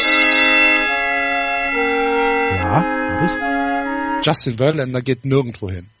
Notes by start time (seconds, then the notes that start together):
0.00 C4 D#4 G#4 D#5
0.87 C#4 F5
1.72 A#3 A#4 G5
2.55 C4 D#4 G#4 G#5
3.39 C#4 F5
3.84 D#4 A#5